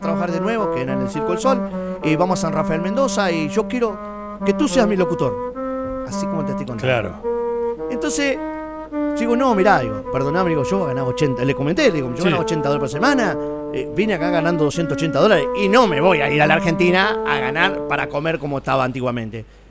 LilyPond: \new Staff \with { instrumentName = "bassoon" } { \time 4/4 \tempo 4 = 106 g8 fis8 e8 g8 a8 g8 fis8 d8 | g2~ g8. gis4 g16~ | g16 f8 b4 c'4 g4 gis16~ | gis8. ais4 dis4 dis'4 d'16~ |
d'8. c'4 b2~ b16~ | b8. e4 a4 d4~ d16~ | d4 d'4 cis'4 b4 | a4 g4 a4 d4 | }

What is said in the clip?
trabajar de nuevo, que era en el Circo del Sol, y vamos a San Rafael Mendoza, y yo quiero que tú seas mi locutor. Así como te estoy contando. Claro. Entonces, digo, no, mirá, digo, perdoname, digo, yo ganaba 80, le comenté, le digo, yo Sí. ganaba 80 dólares por semana, eh, vine acá ganando 280 dólares y no me voy a ir a la Argentina a ganar para comer como estaba antiguamente.